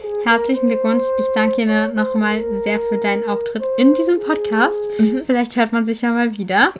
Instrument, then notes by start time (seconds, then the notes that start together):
horn
0.00 G#4
0.26 A#4
0.53 C5
1.65 C#5
1.95 C5
2.20 A#4
3.58 C5
4.14 G#4